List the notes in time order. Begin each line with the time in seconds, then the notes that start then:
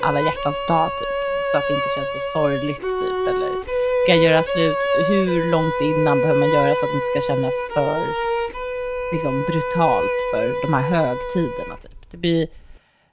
0.00 B4
0.36 C#5
2.82 F#4
3.67 B4
4.46 C#5
5.26 B4
7.69 A#4
8.53 B4